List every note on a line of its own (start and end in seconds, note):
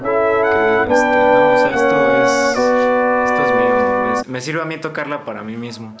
0.00 0.85 C#4
0.00 0.87 E4
0.00 0.86 A4
0.00 0.43 E5
0.43 0.85 F#5
0.85 1.70 B3
0.85 1.71 D4
0.85 1.70 B4
0.85 1.70 G5
1.70 2.55 A#3
1.70 2.55 C#4
1.70 2.55 C#5
1.70 2.54 F#5
2.54 4.23 B3
2.54 4.23 F#4
2.54 4.23 B4
2.54 4.23 D5